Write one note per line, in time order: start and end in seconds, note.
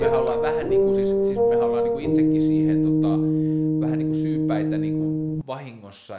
0.00 0.66 A#3
0.68 1.35 G3
1.35 2.03 A#3
2.04 5.41 D#3